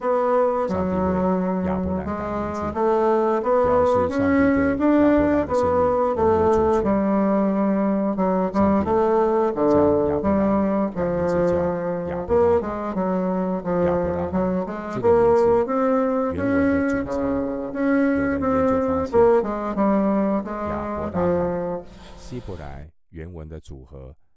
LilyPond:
\new Staff \with { instrumentName = "bassoon" } { \time 4/4 \tempo 4 = 88 b4 fis2 gis4 | a4 b4 cis'4 d'4 | b4 a4 g2 | fis8 g8 a4 d4 g4 |
f2 ais8 gis8 fis4 | f4 fis8 gis8 ais4 c'4 | cis'4 cis4 cis'4 c'4 | ais8 gis8 g4 gis4 f4 | }